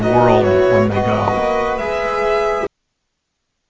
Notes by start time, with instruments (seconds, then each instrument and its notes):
0.00 double bass B3, trombone D#4, viola F#4, violin D#5
0.43 trombone E4, violin C#5
0.90 trombone F#4, viola B4, violin D#5
1.34 double bass A#3
1.77 double bass G#3, trombone G#4, violin E5